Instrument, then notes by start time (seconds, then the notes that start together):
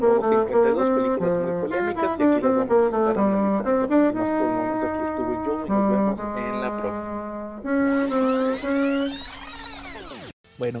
bassoon
0.00 A#3
0.20 A3
0.52 A#3
0.75 C4
1.19 F3
1.70 F4
1.95 E4
2.18 D4
2.41 C4
2.69 A#3
2.91 A3
3.15 G3
3.64 C4
3.89 D4
4.13 D#4
5.67 G3
6.16 G#3
7.63 C#4
8.09 C4
8.62 C#4